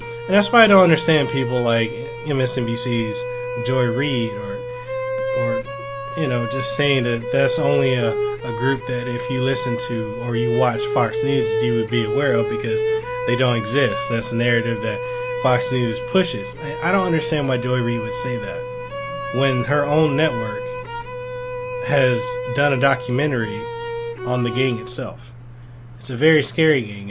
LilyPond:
\new Staff \with { instrumentName = "violin" } { \time 4/4 \tempo 4 = 77 ais'2. b'4~ | b'2~ b'16 c''4 cis''8.~ | cis''4~ cis''16 b'4 gis'8 ais'8 b'8.~ | b'4~ b'16 a'8 gis'8 a'4 gis'8.~ |
gis'16 a'8 b'8 cis''4 b'4.~ b'16~ | b'4~ b'16 ais'4 b'4.~ b'16~ | b'16 cis''4 b'4. ais'16 b'4~ | b'2 ais'4 fis'4 | }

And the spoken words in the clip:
And that's why I don't understand people like MSNBC's Joy Reid or or you know just saying that that's only a, a group that if you listen to or you watch Fox News you would be aware of because they don't exist. That's a narrative that Fox News pushes. I don't understand why Joy Reid would say that when her own network has done a documentary on the gang itself. It's a very scary gang.